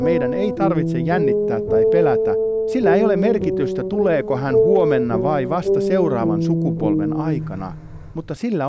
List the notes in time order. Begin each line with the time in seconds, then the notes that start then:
0.00 B3
0.57 E3
1.10 G#3
1.67 A3
2.81 G3
3.39 F#3
3.91 G#3
4.49 A3
5.10 F#3
5.63 G3
6.20 E3
6.80 D#3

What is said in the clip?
meidän ei tarvitse jännittää tai pelätä, Sillä ei ole merkitystä, tuleeko hän huomenna vai vasta seuraavan sukupolven aikana, mutta sillä